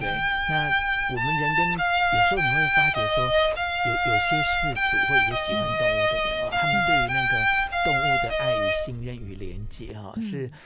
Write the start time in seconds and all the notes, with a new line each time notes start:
0.00 G5
1.16 A5
1.77 F5
2.36 G5
2.94 D#5
3.56 F5
4.75 G5
5.30 D#5
6.51 F5
7.08 G5
7.71 F5
8.29 D#5